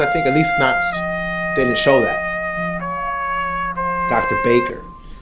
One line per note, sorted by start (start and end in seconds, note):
0.00 0.92 F5
0.92 2.80 D#5
2.80 3.74 C#5
3.76 4.70 C5